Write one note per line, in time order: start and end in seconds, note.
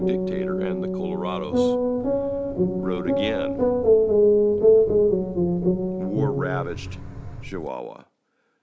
0.00 1.52 F#3
1.52 2.03 B3
2.03 2.54 C#4
2.57 3.06 F#3
3.06 3.58 C#4
3.59 3.83 B3
3.83 4.07 A3
4.07 4.59 G#3
4.61 4.86 A3
4.88 5.10 G#3
5.10 5.35 F#3
5.35 5.61 F3
5.64 6.15 F#3
6.15 6.66 C#3